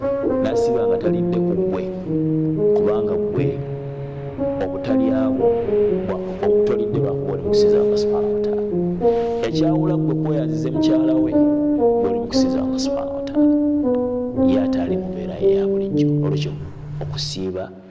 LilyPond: \new Staff \with { instrumentName = "tuba" } { \time 4/4 \tempo 4 = 117 cis'8 c'8 ais4 f4 fis4 | dis4 gis4. cis4.~ | cis8 cis'4 c'4 ais8 gis8 fis8~ | fis8 gis4 cis4 gis4.~ |
gis4 f8 ais4 dis4.~ | dis4 dis'4 d'4 ais4 | c'4 cis'4 d'4 b4 | c'4 fis4 g4 d4 | }